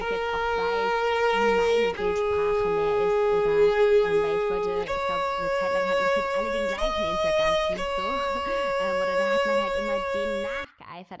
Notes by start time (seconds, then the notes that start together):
0.00 A#4
1.96 G#4
4.87 C#5
6.78 D#5
7.77 C#5